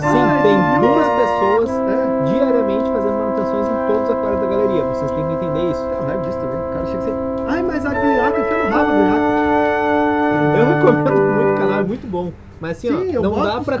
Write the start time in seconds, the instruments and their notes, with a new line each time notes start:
0.00 tuba D4, trombone F4, horn D5, trumpet A5
0.82 tuba A#3, trumpet A#5
1.60 tuba C4, trombone E4, horn C5, trumpet G5
7.91 tuba C#4, horn A4, trumpet A5
8.33 trumpet E5
8.70 tuba D4, trombone D4, trumpet F#5
10.31 tuba D3
11.07 tuba G3, horn G4, trumpet B4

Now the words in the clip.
Sim, Ah, tem duas que a- pessoas É, diariamente fazendo manutenções em todos os aquários da galeria. Vocês têm que entender isso. tem uma raiva disso também. O cara chega assim, ai, mas a Green Aqua, enfia no rabo a Green Aqua. Eu recomendo muito o canal, é muito bom. Mas assim, Sim, ó, não dá cara.